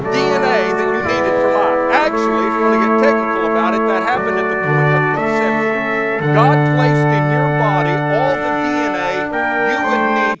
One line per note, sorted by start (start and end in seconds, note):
0.00 1.03 F#3
0.00 1.03 A3
0.00 1.04 F#4
0.00 2.10 D5
1.04 2.06 G#3
1.04 2.06 B3
1.04 4.14 E4
2.06 4.12 A3
2.06 4.63 A3
2.06 4.16 C#5
4.15 4.64 F#3
4.15 5.18 F#4
4.15 5.17 D5
4.63 5.15 D3
4.63 5.67 D4
5.17 6.20 A3
5.17 9.31 A4
5.17 6.20 E5
5.73 6.23 C#4
6.20 8.27 D3
6.20 10.35 D4
6.20 9.32 F#5
8.31 9.31 D4
9.31 9.83 A#3
9.31 9.83 A#4
9.31 10.35 G5
9.83 10.35 A3
9.83 10.35 C5